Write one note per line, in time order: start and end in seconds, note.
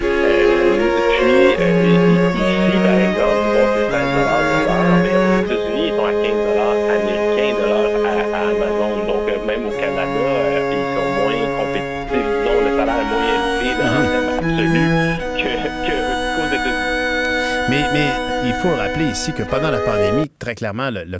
0.00 0.38 C#4
0.00 1.15 F4
0.00 0.78 G#4
0.00 2.36 C#5
0.40 0.79 C4
0.78 1.57 A#3
0.78 1.16 A#4
1.15 1.54 F#4
1.15 1.55 C5
1.54 2.35 F3
1.54 2.31 G#4
1.54 3.14 C#5
2.34 3.13 F#3
2.34 3.12 A#4
2.34 3.90 D#5
3.12 3.88 G#3
3.12 12.08 G#4
3.12 3.91 C5
3.88 4.27 C#3
3.88 5.46 C#5
3.88 4.66 F5
4.29 4.68 D#3
4.66 5.04 F3
4.66 5.44 C#5
5.04 5.43 F#3
5.44 9.73 G#3
5.44 9.70 C5
5.44 9.74 D#5
9.70 12.08 C#3
9.70 12.04 C#5
9.70 12.85 F5
12.08 12.87 C#4
12.08 13.64 C#4
12.08 12.86 G#4
12.85 13.64 A#3
12.85 13.63 A#4
12.85 14.41 F#5
13.63 14.40 B3
13.63 14.42 D#4
13.63 20.24 B4
14.40 15.18 E3
14.40 15.19 E4
14.40 15.19 G#5
15.19 20.24 B3
15.19 19.47 D#4
15.19 19.48 F#5
19.47 20.24 G#4
19.47 20.24 D#5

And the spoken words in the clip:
Euh, puis euh, ici, par exemple, bon, c'est 16 dollars de l'heure, mais aux États-Unis, ils sont à 15 dollars américains de l'heure à, à Amazon. Donc même au Canada, ils sont moins compétitifs. Disons, le salaire est moins élevé là, en Mhm. termes absolus que que- qu'aux États-Unis. Mais, mais il faut le rappeler ici que pendant la pandémie, très clairement, le, le